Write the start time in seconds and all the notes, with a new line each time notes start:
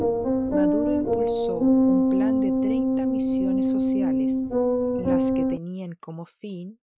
0.00 A#3
0.24 C4
0.51 D4
1.06 A#3
1.60 C4
4.50 B3
5.04 C4